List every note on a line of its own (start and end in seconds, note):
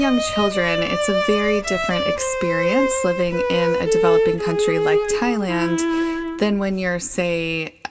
0.00 0.52 D#5
0.52 1.62 D5
1.64 1.90 E5
1.90 2.17 D5
2.17 3.27 C5
3.31 3.85 B4
3.85 4.38 A4
4.38 5.47 G#4
5.47 6.57 E4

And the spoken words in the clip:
young children, it's a very different experience living in a developing country like Thailand than when you're, say,